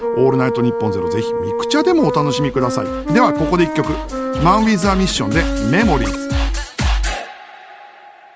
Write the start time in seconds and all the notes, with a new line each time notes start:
0.00 A#3
1.96 B3
2.53 C4
3.04 D4
3.54 D#4
4.10 C4
4.61 G#3
5.15 C#4